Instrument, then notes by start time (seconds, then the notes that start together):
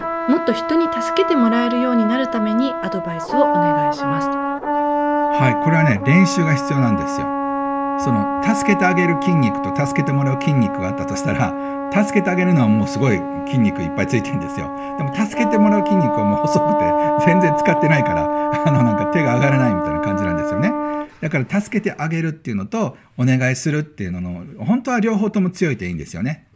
trombone
0.00 E4
3.30 D4
3.96 C#4
4.63 D4
5.96 C#4
15.31 D4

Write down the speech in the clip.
もっと人に助けてもらえるようになるためにアドバイスをお願いします。はい、これはね、練習が必要なんですよ。その、助けてあげる筋肉と助けてもらう筋肉があったとしたら、助けてあげるのはもうすごい筋肉いっぱいついてるんですよ。でも助けてもらう筋肉はもう細くて全然使ってないから、あのなんか手が上がらないみたいな感じなんですよね。だから助けてあげるっていうのとお願いするっていうのの、本当は両方とも強いといいんですよね。